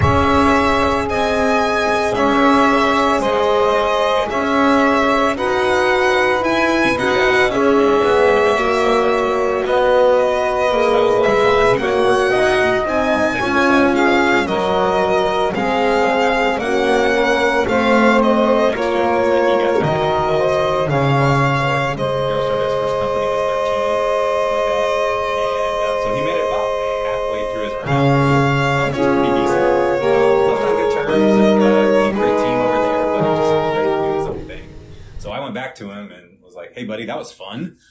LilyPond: <<
  \new Staff \with { instrumentName = "violin" } { \time 4/4 \tempo 4 = 56 e''4 gis''4 e''4 dis''4 | e''4 fis''4 gis''8 fis''8 e''4~ | e''4 dis''4. e''8 fis''4 | gis''4 f''8 dis''4 f''4 fis''8~ |
fis''8 f''8 dis''8 cis''4 dis''4 f''8~ | f''8 dis''2.~ dis''8~ | dis''2 f''4 cis''4~ | cis''4 dis''8 cis''8 b'4 ais'4 | }
  \new Staff \with { instrumentName = "saxophone" } { \time 4/4 cis''4 dis''4 cis''4 c''4 | cis''4 b'2 cis''4~ | cis''4 b'2 cis''8 dis''8~ | dis''8 cis''8 gis'8 ais'4 gis'4 fis'8 |
ais'8 c''4 ais'4. c''8 cis''8~ | cis''8 c''2.~ c''8~ | c''2 cis''4 gis'4 | ais'4 dis'4 gis'4. g'8 | }
  \new Staff \with { instrumentName = "horn" } { \time 4/4 gis'1~ | gis'4 fis'4 e'8 fis'8 gis'4 | fis'2 gis'4 fis'4 | dis'8 f'4 fis'4 c'4 cis'8~ |
cis'8 c'4 f'4 fis'4 gis'8~ | gis'1~ | gis'2. f'4 | g'8 gis'8 ais'4 dis'2 | }
  \new Staff \with { instrumentName = "double bass" } { \time 4/4 cis'4 c'4 cis'4 gis4 | cis'4 dis'4 e'8 dis'8 cis'8 b8 | ais4 b4 ais8 gis8 ais8 dis'8 | c'8 cis'4 fis4 gis4 ais8~ |
ais8 a4 ais4 dis4 cis8~ | cis8 gis2.~ gis8~ | gis2 cis4 cis'8 b8 | ais8 gis8 g4 gis4 dis4 | }
>>